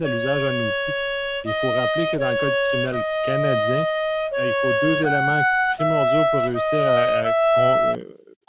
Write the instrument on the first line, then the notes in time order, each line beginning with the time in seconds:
clarinet
0.03 C#5
1.45 D#5
2.18 C#5
2.90 D#5
4.31 C#5
5.04 F#5
5.77 E5
6.53 D#5
7.23 E5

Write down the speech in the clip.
à l'usage d'un outil. Il faut rappeler que dans le code criminel canadien, euh, il faut deux éléments primordiaux pour réussir à, euh,